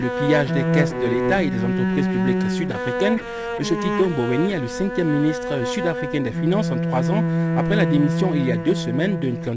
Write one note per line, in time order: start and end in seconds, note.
0.00 0.45 B3
0.47 0.90 E3
0.90 1.35 B2
1.35 2.70 F#3
2.72 3.17 B3
3.20 3.61 A#3
3.61 4.04 G#3
4.04 4.49 A#3
4.52 6.32 B3
6.32 9.47 E3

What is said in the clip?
le pillage des caisses de l'État et des entreprises publiques sud-africaines. M. Tito Mboweni est le cinquième ministre sud-africain des Finances en trois ans après la démission il y a deux semaines d'un